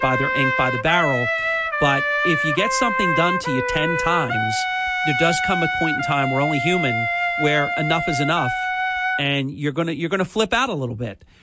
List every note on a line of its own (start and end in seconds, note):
0.00 0.85 C5
0.86 1.71 E5
1.71 2.56 D5
2.57 3.43 C5
3.44 4.29 B4
4.29 5.98 F#5
5.98 8.34 F5
8.35 9.21 F#5